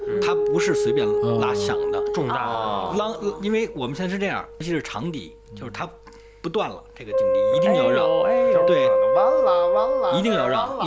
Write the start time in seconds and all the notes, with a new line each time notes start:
0.00 G#4
2.36 A#4
7.10 C5
10.25 E5